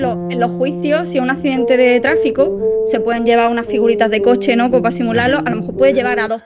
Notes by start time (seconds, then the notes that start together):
0.00 F3
1.54 A#3
2.06 A3
2.37 G3
2.58 A3
3.14 A#3
3.65 G#3
4.16 G3
4.70 F3
5.22 D#3
5.46 F3
5.75 G3
6.00 G#3